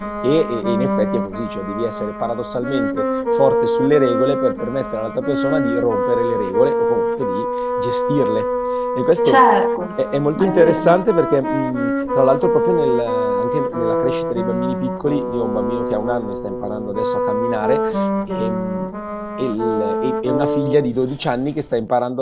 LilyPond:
\new Staff \with { instrumentName = "bassoon" } { \time 4/4 \tempo 4 = 92 gis4 g4 gis2 | cis'8 c'8 ais4 c'4 gis4 | cis'4 b4 ais4 b4~ | b2 ais4 gis4 |
dis'4 e'8 dis'8 cis'8 b8 ais4 | b4 e4 fis4 b,4~ | b,2 b4 a8 g8 | fis4 gis4 a4 d4 | }